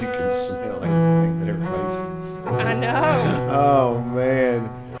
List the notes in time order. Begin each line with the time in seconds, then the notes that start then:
0.00 B3
0.83 E3
1.64 F#3
2.49 B2